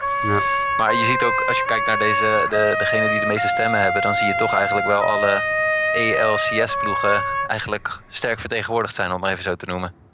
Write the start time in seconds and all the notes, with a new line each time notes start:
0.00 C#5
0.87 C5
1.65 C#5
2.52 D#5
3.35 F5
5.00 D#5
6.68 C#5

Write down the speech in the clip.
Ja. Maar je ziet ook, als je kijkt naar deze, de, degene die de meeste stemmen hebben, dan zie je toch eigenlijk wel alle ELCS-ploegen eigenlijk sterk vertegenwoordigd zijn, om maar even zo te noemen.